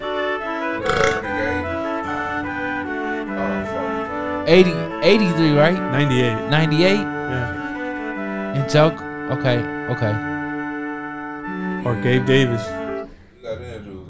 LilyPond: <<
  \new Staff \with { instrumentName = "clarinet" } { \time 4/4 \tempo 4 = 147 d''4 e''4 fis''4 g''8 fis''8 | e''4 fis''4 g''4 fis''4 | e''2 d''2 | cis''2 d''4 e''4 |
fis''1 | e''2 fis''2~ | fis''1 | a''4 g''4 e''2 | }
  \new Staff \with { instrumentName = "trumpet" } { \time 4/4 a'4. b'8 cis''4 b'4~ | b'8 a'4. b'4 fis'4 | b'4 a'2 gis'4 | a'1~ |
a'2. b'4~ | b'4 a'2.~ | a'1~ | a'4 b'2 a'8 g'8 | }
  \new Staff \with { instrumentName = "clarinet" } { \time 4/4 fis'4 e'4 a'4 d'4 | e'4 d'2.~ | d'4 cis'4 d'4 e'4~ | e'2 d'4. cis'8 |
d'1~ | d'4 cis'4 d'2~ | d'1~ | d'2. cis'4 | }
  \new Staff \with { instrumentName = "cello" } { \time 4/4 d'4 cis'4 b8 a8 b4 | cis'4 d'4 b4 a4 | g4 a4 b4 e4 | a4. g8 fis8 d8 a4 |
d2 d'8 cis'8 b8 a8 | g4 a4 d2~ | d1 | fis4 g2 a4 | }
>>